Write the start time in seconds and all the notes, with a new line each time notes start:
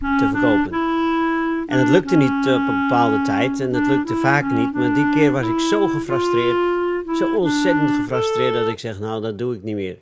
0.01 C#4
0.32 D4
0.70 E4
1.67 D4
2.04 C#4
3.70 D4
4.04 E4
4.38 C#4
4.71 D4
5.38 E4
6.06 F4
7.04 E4
7.41 D4
8.09 A4